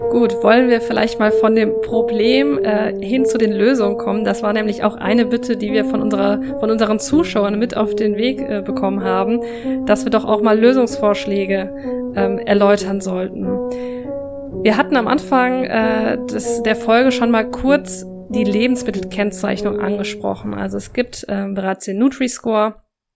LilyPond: \new Staff \with { instrumentName = "tuba" } { \time 4/4 \tempo 4 = 95 ais2 a4 ais8 a8 | g4 a4 ais2 | b4 c'4~ c'16 cis'4 fis8.~ | fis16 gis4 cis'8 c'8 ais4 c'8.~ |
c'16 gis4 cis'4. b8 ais8 gis16~ | gis16 fis4 b4 cis'8. fis4~ | fis4 b4 ais4 b4 | fis4 b4 fis4 gis4 | }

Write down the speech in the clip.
Gut, wollen wir vielleicht mal von dem Problem äh, hin zu den Lösungen kommen. Das war nämlich auch eine Bitte, die wir von unserer von unseren Zuschauern mit auf den Weg äh, bekommen haben, dass wir doch auch mal Lösungsvorschläge ähm, erläutern sollten. Wir hatten am Anfang äh, des, der Folge schon mal kurz die Lebensmittelkennzeichnung angesprochen. Also es gibt äh, bereits den Nutri-Score